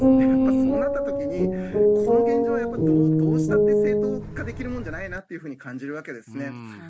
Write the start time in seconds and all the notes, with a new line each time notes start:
0.00 C4
0.68 C#4
1.38 F#3
1.73 G#3
2.06 A#3
2.78 D#3
3.47 G#3